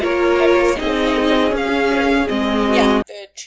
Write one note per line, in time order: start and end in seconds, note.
0.00 0.79 A#3
0.00 0.75 F4
0.00 0.77 A#4
0.00 0.78 C#5
0.77 1.52 C4
0.77 1.50 D#4
0.77 2.68 G#4
0.77 1.53 D#5
1.50 2.25 C#4
1.50 2.27 C#4
1.56 2.27 F5
2.27 3.02 G#3
2.27 3.02 C4
2.27 3.02 D#5
2.68 3.02 F#4